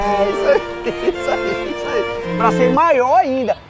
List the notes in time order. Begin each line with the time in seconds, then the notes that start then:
0.00 G3 G4 A#4 D5
0.28 A3
0.57 A#3 F4
0.84 D#5
1.12 A3 C5 F5
1.65 A#3 A#4 D5
2.21 F3 D#4 C5
2.37 A4